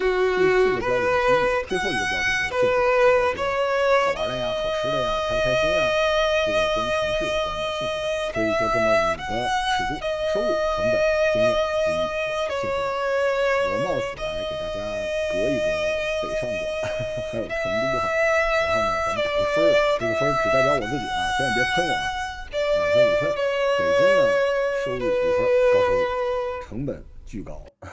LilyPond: \new Staff \with { instrumentName = "violin" } { \time 4/4 \tempo 4 = 72 fis'4 b'4 fis''4 b'4 | cis''4 dis''2.~ | dis''2 e''4 fis''4 | dis''2. cis''4~ |
cis''4 dis''2.~ | dis''4 e''2 d''4 | e''4 fis''2 d''4 | cis''2 b'2 | }